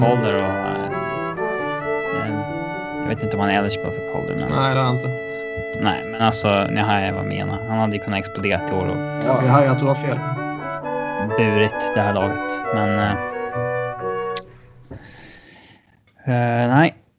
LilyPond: <<
  \new Staff \with { instrumentName = "trumpet" } { \time 4/4 \tempo 4 = 133 b'2 cis''4 d''4 | e''4 fis''2 e''4~ | e''1~ | e''1~ |
e''2. fis''4~ | fis''1 | gis''4 a''4 gis''4 fis''4 | e''4 d''8 cis''8 d''4 cis''4 | }
  \new Staff \with { instrumentName = "horn" } { \time 4/4 fis'4 g'2 fis'4 | a'1~ | a'1~ | a'1~ |
a'1~ | a'1 | b'4 cis''4 b'4 a'8 b'8 | cis''4 b'8 ais'8 b'4 ais'4 | }
  \new Staff \with { instrumentName = "trombone" } { \time 4/4 d'2 e'4 a8 d'8~ | d'8 cis'8 d'2 cis'4~ | cis'1~ | cis'1~ |
cis'2. d'4~ | d'2~ d'8 e'8 fis'8 e'8 | d'4 e'4 d'8 e'8 fis'4~ | fis'1 | }
  \new Staff \with { instrumentName = "tuba" } { \time 4/4 b8 a8 g4 fis8 e8 fis8 d8 | a4 d8 e8 fis8 d8 a4~ | a1~ | a1~ |
a2. d4~ | d2. d'8 cis'8 | b4 a4 b8 cis'8 d'4 | ais4 b4 b,4 fis4 | }
>>